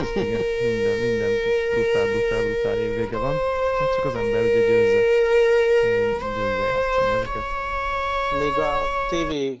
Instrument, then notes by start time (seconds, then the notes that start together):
viola
0.00 A#4
3.13 C5
4.15 A#4
6.21 C5
7.25 C#5